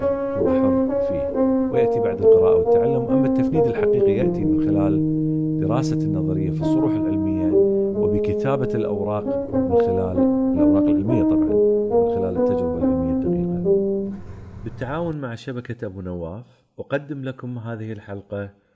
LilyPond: \new Staff \with { instrumentName = "tuba" } { \time 4/4 \tempo 4 = 136 cis'4 c'4 cis'4 c'4 | ais4 a4 ais4 c'4 | ais8 gis8 g8 f8 dis2~ | dis2. dis'4~ |
dis'4 g4 gis2~ | gis4 cis'8 c'8 ais4 c'4 | d'4 dis'4 gis4 ais4 | b4 c'4 f4 g4 | }